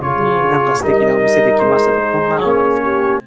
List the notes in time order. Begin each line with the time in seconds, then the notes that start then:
0.00 C#3 F4 G#4 C#5
0.81 G3 D#4 A#4 D#5
1.59 G#3 C5
2.00 G#4
2.40 A#3 C#4 C#5
2.83 G4